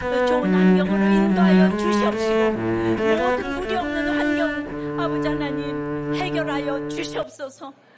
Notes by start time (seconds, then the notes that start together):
0.01 B3
0.42 F#3
0.88 G3
1.30 F#3
1.70 G#3
2.12 A3
2.55 A2
2.98 A3
3.17 B3
3.41 C#4
3.62 A3
3.80 D4
4.70 D3